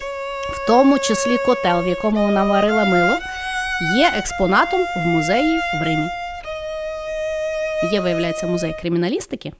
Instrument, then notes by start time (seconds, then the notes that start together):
violin
0.00 C#5
2.15 D#5
2.68 F5
3.19 F#5
4.29 F5
6.44 D#5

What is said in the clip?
в тому числі котел, в якому вона варила мило, є експонатом в музеї в Римі. Є, виявляється, музей криміналістики,